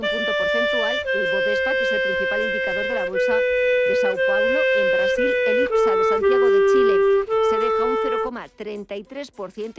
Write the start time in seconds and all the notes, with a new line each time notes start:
0.01 D5
1.05 C5
3.12 B4
4.16 C5
5.16 B4
5.69 A4
6.21 G4
7.27 A4